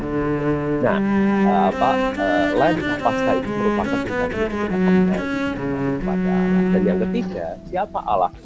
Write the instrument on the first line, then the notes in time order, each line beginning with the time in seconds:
cello
0.00 D3
0.86 G3
1.72 C4
2.15 D4
2.57 D#4
2.80 D4
3.00 C4
3.45 G#3
3.84 C#4
4.09 B3
4.32 A3
4.50 G#3
4.70 F#3
5.17 C#4
5.57 C#3
6.02 F#3